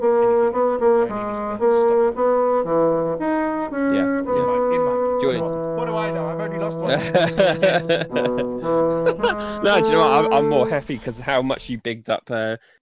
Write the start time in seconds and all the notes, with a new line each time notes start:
0.00 A#3
0.52 B3
0.79 A#3
1.08 G#3
1.59 A#3
2.15 B3
2.64 E3
3.19 D#4
3.71 C#4
4.25 B3
5.31 E3
8.09 B2
8.61 E3
9.17 G#3
9.70 A3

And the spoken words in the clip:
anything else. and He needs to stop that. Yeah, yeah. In my in my view, what do, I, what do, I, know? I've only lost one. no, do you know what? I'm, I'm more happy because how much you bigged up uh,